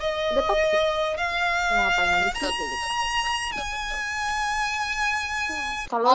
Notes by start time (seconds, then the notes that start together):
0.00 D#5
1.17 F5
2.34 A#5
3.52 G#5